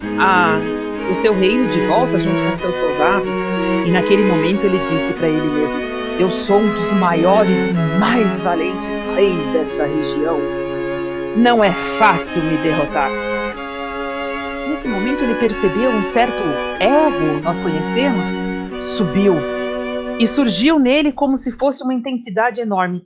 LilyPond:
<<
  \new Staff \with { instrumentName = "violin" } { \time 4/4 \tempo 4 = 93 gis'4. ais'8 b'4. cis''8 | dis''4 cis''4 b'4 cis''4 | dis''2 e''4 dis''8 fis''8 | e''4 dis''2 cis''4~ |
cis''2 f''4 gis''4 | fis''4 f''2 fis''8 gis''8 | a''4 gis''2 fis''4~ | fis''4 d''2. | }
  \new Staff \with { instrumentName = "violin" } { \time 4/4 dis'2 gis'4. ais'8 | b'4 ais'4 gis'4 fis'4~ | fis'2 gis'4 a'4 | gis'1~ |
gis'2 cis''4 dis''4 | c''4 cis''2 b'4 | cis''4 d''4 cis''4 ais'4~ | ais'4 fis'2. | }
  \new Staff \with { instrumentName = "viola" } { \time 4/4 b4. cis'8 dis'4 e'4 | fis'4. e'8 dis'4 cis'4 | b2. c'4 | cis'2 c'4 f'4~ |
f'2 gis'4 dis'4 | gis'2. fis'4~ | fis'2 f'4 cis'4~ | cis'4 b2. | }
  \new Staff \with { instrumentName = "cello" } { \time 4/4 gis,4 gis4. fis8 e4 | b4 fis4 gis4 ais4 | b4 a4 gis4 fis4 | e8 fis8 gis2 cis4~ |
cis2 cis'4 c'4 | gis4 cis'2 d'4 | cis'4 b4 cis'4 fis4~ | fis4 b2. | }
>>